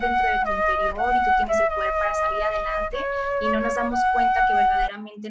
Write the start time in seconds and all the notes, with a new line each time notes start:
0.00 F#5
0.44 D#5
0.97 F#5
1.47 E5
1.69 D#5
2.92 C#5
3.90 F#5